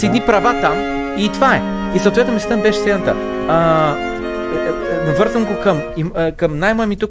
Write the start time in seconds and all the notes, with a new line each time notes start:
0.00 C#4 G#4 F5
1.21 G3 A#4 D#5
2.40 G#3 C4 G#4
3.00 F#4
3.60 A3 F4 F5
4.21 D#5
4.80 A#3 C#5
5.40 D#5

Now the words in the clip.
да. едни права там и това е. И съответно мисълта беше следната. А, е, е, е, вързам го към, към найма ми тук,